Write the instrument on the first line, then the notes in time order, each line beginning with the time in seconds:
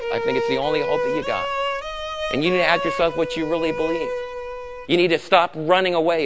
violin
0.00 A#4
0.62 B4
1.22 C#5
1.81 D#5
2.44 C#5
3.06 B4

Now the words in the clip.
I think it's the only hope that you got. And you need to ask yourself what you really believe. You need to stop running away.